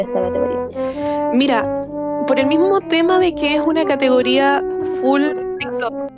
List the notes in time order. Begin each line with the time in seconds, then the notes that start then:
0.01 B3
0.72 C4
0.93 D4
1.43 C#4
1.86 D4
2.81 E4
3.29 D4
3.76 C#4
4.23 F#4
5.61 B3
5.86 C#4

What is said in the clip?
esta categoría? Mira, por el mismo tema de que es una categoría full